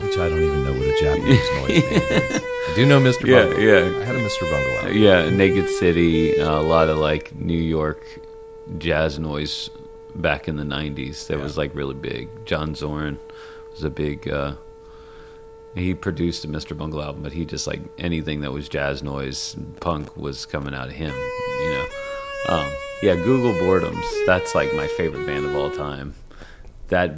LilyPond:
\new Staff \with { instrumentName = "violin" } { \time 4/4 \tempo 4 = 74 g'4 a'8 b'8 c''4 b'4 | g'4 c''4 g'4. a'8 | ais'4 a'2.~ | a'1~ |
a'1~ | a'1~ | a'2 b'4 cis''4~ | cis''8 b'4 ais'16 gis'16 ais'4 fis'4 | }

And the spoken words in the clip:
Which I don't even know what a Japanese noise band is. I do know Mr. Yeah, Bungle. yeah. I had a Mr. Bungle out. Yeah, Naked City, uh, a lot of like New York jazz noise back in the '90s. That Yeah. was like really big. John Zorn was a big. Uh, he produced a Mr. Bungle album, but he just like anything that was jazz noise, punk was coming out of him. You know, um, yeah. Google Boredoms. That's like my favorite band of all time. That